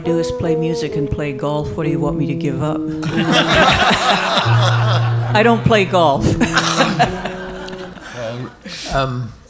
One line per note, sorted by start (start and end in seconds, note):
0.04 0.44 B3
0.44 0.88 A#3
0.90 1.78 G#3
1.81 2.63 E3
2.63 3.07 D#3
3.10 3.52 E3
3.52 4.40 F#3
4.44 5.28 A#2
5.28 6.16 B2
6.16 7.04 E3
7.04 7.93 F#3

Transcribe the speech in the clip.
do is play music and play golf. What do you want me to give up? I don't play golf. Um,